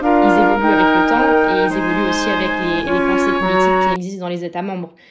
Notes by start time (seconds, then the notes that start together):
0.00 D4 F4 A#4 F5
0.57 D#4 G5
1.14 D#3
1.69 G#3 C5 G#5
2.84 C#4 F4 C#5
3.40 F#3 F#4 A#5